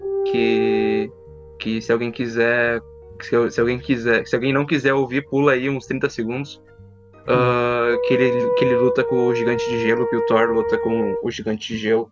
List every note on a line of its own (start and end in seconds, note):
0.00 1.08 G4
1.08 7.87 A#4
7.89 8.97 B4
8.97 11.24 A#4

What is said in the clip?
que, que se alguém quiser se, se, alguém quiser, se alguém não quiser ouvir, pula aí uns 30 segundos. Uh, que, ele, que ele luta com o gigante de gelo, que o Thor luta com o gigante de gelo.